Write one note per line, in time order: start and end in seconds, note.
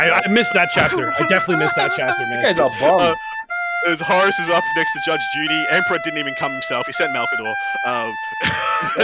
0.00 0.99 F5
1.00 1.50 E5
1.50 1.99 F5
1.99 2.45 G5
2.45 3.45 A5
3.48 3.98 F5
3.99 4.46 G5
4.46 4.95 A5
4.95 5.45 G5
5.45 5.93 F5
5.93 6.93 E5
6.93 7.43 F5
7.44 7.92 G5
7.92 8.91 A5